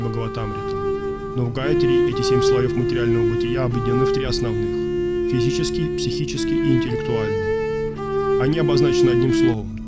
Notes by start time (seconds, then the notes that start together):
0.00 G4
1.63 F4
2.11 G4
2.64 F4
3.71 G4
4.26 F4
6.36 E4
6.88 A4
7.96 G4
8.52 F4
9.28 E4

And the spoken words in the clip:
Бхагаватамритом. Но в Гайатри эти семь слоев материального бытия объединены в три основных– физический, психический и интеллектуальный. Они обозначены одним словом–